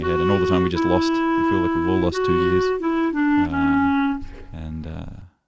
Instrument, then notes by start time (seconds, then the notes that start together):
clarinet
0.00 F#4
0.72 E4
2.11 F#4
2.79 E4
3.12 D4
3.49 C#4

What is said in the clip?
ahead, and all the time we just lost. We feel like we've all lost two Yeah. years, uh, and uh,